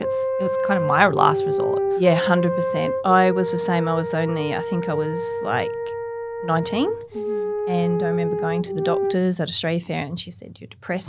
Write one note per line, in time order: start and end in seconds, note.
0.00 1.02 C5
1.05 2.02 G4
2.02 3.04 C5
3.06 7.11 A#4
7.11 8.64 G#4
8.66 9.16 G4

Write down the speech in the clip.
it's it was kind of my last resort. Yeah, hundred percent. I was the same. I was only, I think I was like nineteen, and I remember going to the doctors at Australia Fair, and she said you're depressed.